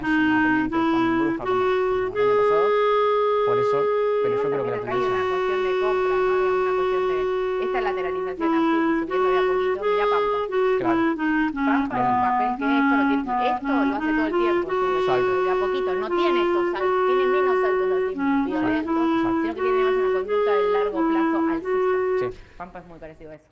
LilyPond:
\new Staff \with { instrumentName = "clarinet" } { \time 4/4 \tempo 4 = 86 dis'4 e'4 fis'4 gis'4~ | gis'2. fis'4~ | fis'1 | e'4 fis'4 gis'4 fis'8 e'8 |
dis'8 cis'8 b4 cis'4 b8 cis'8 | dis'8 f'8 fis'2 f'4 | fis'2 cis'8 dis'8 e'4 | fis'4 gis'4 e'4 fis'4 | }